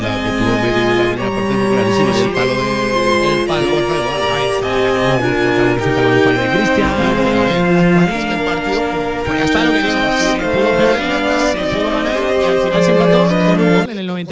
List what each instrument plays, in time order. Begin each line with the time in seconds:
0.00 cello G#3, viola C4, violin D#5 G#5
0.62 viola F4
1.16 cello G3, viola G4, violin C#5 A#5
2.32 cello G#3, violin C5 C6
2.93 viola F4
3.46 cello A#3, violin D5 A#5
4.11 viola G4
4.62 cello C4, violin D#5 G#5
5.20 cello D4, viola F4, violin A#4
5.79 cello D#4, viola G4, violin G5
6.34 cello C4, viola D#4, violin C5
6.94 cello G#3, viola C4, violin F5
7.50 cello F3, viola F4
8.09 cello A#3, viola D4, violin A#4
9.24 viola D#4, cello D#4, violin G5
9.82 cello C4, violin D#5
10.38 cello A3, violin C5 F5
10.97 cello B3, viola D4, violin D5
11.55 cello C4, viola D#4, violin D#5
12.13 viola G4, violin C5
12.71 cello F3, viola G#4, violin D5
13.28 viola D4, violin B4 D#5
13.56 violin A4 F5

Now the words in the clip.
La que tuvo Merino en la primera parte fue clarísima. Sí, y sí. el palo de, El palo. de Borja igual. Ahí está. Y la que tuvo Gur- Gorka Guruceta con el fallo de Cristian. Bueno, la de también. Es que el partido, como te digo, Pues ya está lo que siempre digo. es así. Se pudo Podías perder, ganar, se podías pudo perder, ganar y podías- al final al se empató con un gol en el contento.